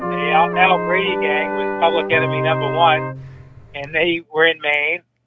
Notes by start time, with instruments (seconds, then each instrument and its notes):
0.00 tuba F3, trombone F4, horn G#4, trumpet D5
0.51 trombone D#4, trumpet C5
1.04 tuba G3, trombone D4, horn G4, trumpet B4
2.09 tuba C3, trombone D#4, trumpet C5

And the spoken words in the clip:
Al, Al Brady gang was public enemy number one and they were in Maine.